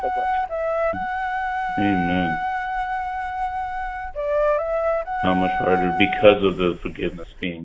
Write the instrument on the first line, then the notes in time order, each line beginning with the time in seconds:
flute
0.00 F#5
0.49 E5
0.92 F#5
4.14 D5
4.58 E5
5.04 F#5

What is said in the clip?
declaration. Amen. How much harder, because of the forgiveness being